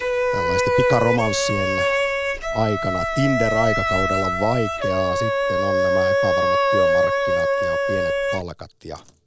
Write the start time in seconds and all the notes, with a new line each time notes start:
0.00 B4
1.17 C#5
2.42 E5
4.81 C#5